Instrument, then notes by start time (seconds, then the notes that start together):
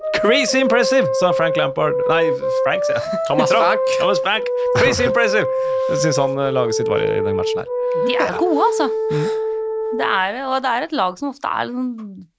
horn
0.00 D#5
0.47 C5
1.77 B4
2.38 C5
2.70 D5
3.02 E5
3.31 C5
4.33 B4
4.96 C5
6.41 A4
7.65 B4
8.31 A4